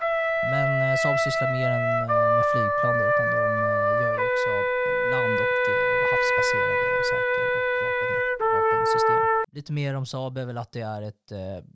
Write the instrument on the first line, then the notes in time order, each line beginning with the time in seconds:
trumpet
0.00 E5
2.08 D5
4.17 B4
8.40 A4